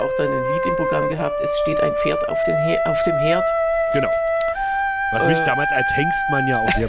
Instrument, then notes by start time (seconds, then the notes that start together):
flute
0.00 C5
1.16 D5
2.27 E5
4.53 G5